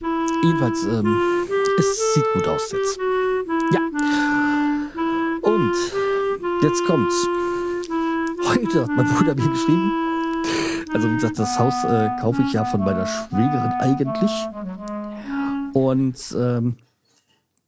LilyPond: \new Staff \with { instrumentName = "clarinet" } { \time 4/4 \tempo 4 = 122 e'2 f'4 g'4 | a'4. g'8 fis'4 e'4 | d'2 e'4 f'4 | g'4 f'2. |
e'4 f'8 e'8 d'4 e'4~ | e'2 dis'4 b4~ | b4 cis'8 b8 a4 b4~ | b8 a4 gis16 fis16 gis4 cis'4 | }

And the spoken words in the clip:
jedenfalls, ähm, es sieht gut aus jetzt. Ja. Und jetzt kommt's. Heute hat mein Bruder mir geschrieben. Also wie gesagt, das Haus äh, kaufe ich ja von meiner Schwägerin eigentlich. Und ähm,